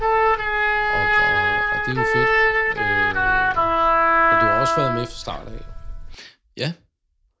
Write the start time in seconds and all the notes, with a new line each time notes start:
0.00 A4
0.37 G#4
1.96 A4
2.75 G#4
3.14 F#4
3.55 E4